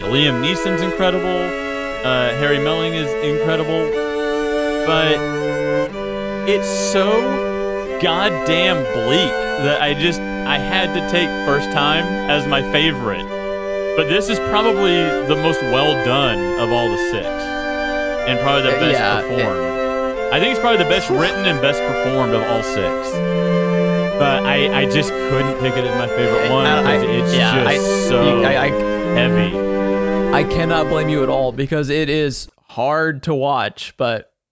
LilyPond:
<<
  \new Staff \with { instrumentName = "violin" } { \time 4/4 \tempo 4 = 61 e''1 | fis''2 d''2 | e''4 fis''4 g''2~ | g''4. d''4 e''8 f''8 g''8~ |
g''8 a''4 g''4 f''4 e''8~ | e''8 f''4 g''8 f''8 e''4 d''8~ | d''4. e''8 f''16 g''16 f''8 e''8 d''8~ | d''4 c''4 b'4 c''4 | }
  \new Staff \with { instrumentName = "violin" } { \time 4/4 b'4 cis''2. | d''4. c''8 b'2 | c''2 b'2~ | b'2~ b'8 c''4.~ |
c''4. d''2 c''8~ | c''4. d''4. c''4~ | c''8 b'4 c''2~ c''8 | b'4 c''8 gis'8 g'2 | }
  \new Staff \with { instrumentName = "viola" } { \time 4/4 gis'2 a'2~ | a'2 g'2~ | g'4 a'4 d'2~ | d'4. g'2~ g'8~ |
g'8 f'4 d'4 g'4.~ | g'8 a'4 g'2 a'8~ | a'8 g'2 a'4. | g'8 f'8 dis'4 d'8 dis'16 f'16 dis'4 | }
  \new Staff \with { instrumentName = "cello" } { \time 4/4 e'4 cis'4 a2 | d'4 d4 g2 | c'4 a4 g2~ | g2~ g8 c'8 d'8 e'8~ |
e'8 f'4 b2 c'8~ | c'8 a4 b4 c'4 f8~ | f8 g4 c'8 b8 a8 g8 f8 | g4 gis8 f8 g4 c4 | }
>>